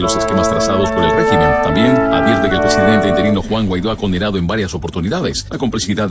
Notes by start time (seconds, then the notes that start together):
0.00 A2 A3 E4 C#5
0.82 A3 A4
1.26 B3 D5
1.67 A2 C#4 E5
2.10 G4
2.48 D3 A3 F#4 D5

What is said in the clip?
los esquemas trazados por el régimen. También advierte que el presidente interino Juan Guaidó ha condenado en varias oportunidades la complicidad